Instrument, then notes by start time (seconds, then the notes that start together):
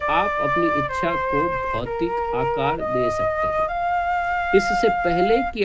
flute
0.00 D5
0.88 C5
1.85 A#4
2.78 D#5
3.68 F5